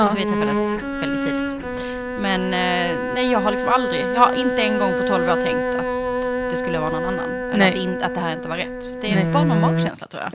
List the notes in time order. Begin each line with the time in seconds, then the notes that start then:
0.00 G#3
0.80 C#4
1.62 B3
9.10 E3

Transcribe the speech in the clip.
Alltså vi träffades väldigt tidigt. Men eh, nej, jag har liksom aldrig, jag har inte en gång på 12 år tänkt att det skulle vara någon annan. Eller att det, in, att det här inte var rätt. Så det är Nej. bara någon magkänsla tror jag.